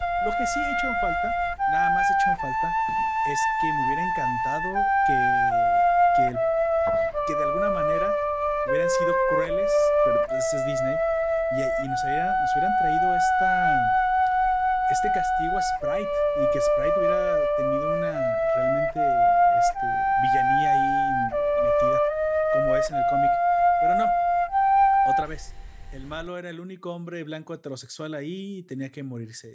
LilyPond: \new Staff \with { instrumentName = "flute" } { \time 4/4 \tempo 4 = 76 f''2 g''4 a''4~ | a''2 g''4 f''4 | e''4 d''2 c''4 | d''4 e''2 fis''4~ |
fis''1 | d''2. e''4 | f''4 g''2 d''4 | dis''4 f''2 g''4 | }